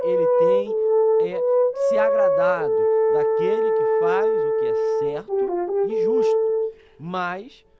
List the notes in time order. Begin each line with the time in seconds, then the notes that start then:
0.00 B4
0.66 A4
1.31 B4
1.73 C#5
2.57 A4
5.28 G4
5.48 F4
5.67 G4
5.89 A4